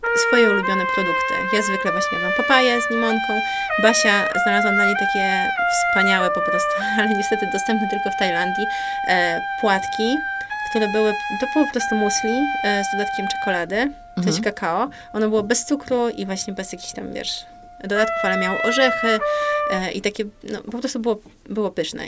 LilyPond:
\new Staff \with { instrumentName = "trumpet" } { \time 4/4 \tempo 4 = 97 ais'4 c''2 d''4~ | d''4 g''4 dis''4 f''4 | g''4 f''4 d''4 g''4~ | g''1~ |
g''4 gis''2 g''4~ | g''2 f''2~ | f''1~ | f''4 e''2 d''4 | }